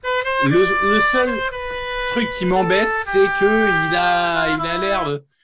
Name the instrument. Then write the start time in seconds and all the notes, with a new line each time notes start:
oboe
0.03 B4
0.24 C5
0.50 D5
1.26 C5
1.51 B4
2.55 A4
3.05 G4
4.33 F4
4.57 E4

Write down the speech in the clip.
le, seul truc qui m'embête, c'est qu'il a, il a l'air de.